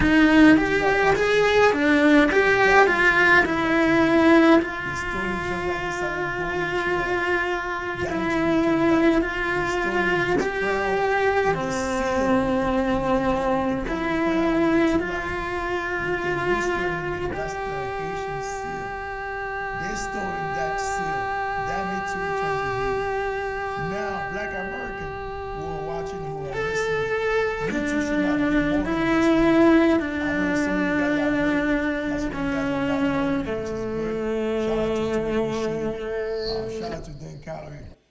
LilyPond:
\new Staff \with { instrumentName = "cello" } { \time 4/4 \tempo 4 = 52 dis'8 g'8 gis'8 d'8 g'8 f'8 e'4 | f'2. e'4 | f'4 g'4 c'2 | e'4 f'2 g'4~ |
g'1~ | g'2. a'4 | d'4 e'4 d'2 | cis'4 a2. | }